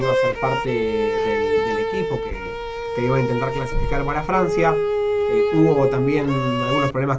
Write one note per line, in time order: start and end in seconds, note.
0.00 0.33 C5
0.34 0.67 A#4
0.67 2.32 A4
2.33 4.31 A#4
4.31 6.27 G#4
6.27 6.91 C#5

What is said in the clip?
iba a ser parte del, equipo que, iba a intentar clasificar para Francia. Eh, hubo también algunos problemas